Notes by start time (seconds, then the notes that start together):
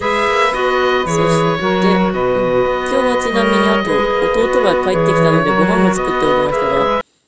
0.00 G#3 G#4 B4 E5
0.26 A#3
0.53 B3 F#4 D#5
1.05 E3 G#4 C#5
1.57 F#3 F#4 A#4
2.12 B2 B4 D#5
2.65 B3
3.30 G3 A#4 C#5
3.84 G#3 G#4 B4
4.10 A#3
4.37 B3 F#4
4.89 E3 G#4 C#5
5.43 F#3 F#4 A#4
5.96 B3 B4 D#5
6.49 A#3 G#4 E5
6.78 G#3